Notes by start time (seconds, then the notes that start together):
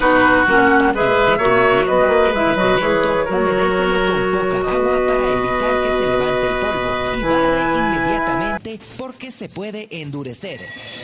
0.00 B3 D#4 F#4 B4
0.47 A#3 C#4 F#5
0.93 G#3 G#4 B4 E5
1.38 A#3 F#4 C#5
1.86 B3 B4 D#5
2.07 A#3
2.33 G#3 E4 E5
2.55 F#3 F#4 D#5
2.79 E3 G#4 C#5
3.24 F#3 F#4 A#4
4.61 B4 D#5
4.67 B2
7.22 E3 E4 G#5
8.15 E4